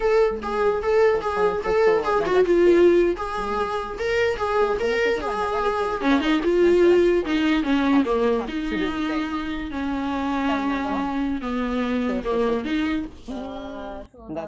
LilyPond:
\new Staff \with { instrumentName = "viola" } { \time 4/4 \tempo 4 = 147 a'4 gis'4 a'4 gis'4 | a'4 gis'8 fis'8 f'4.~ f'16 gis'16~ | gis'4.~ gis'16 ais'4 gis'4 ais'16~ | ais'8. gis'2 cis'8 dis'8 f'16~ |
f'4.~ f'16 dis'4 cis'4 ais16~ | ais8. dis'2. cis'16~ | cis'1 | b2 ais4 dis'4 | }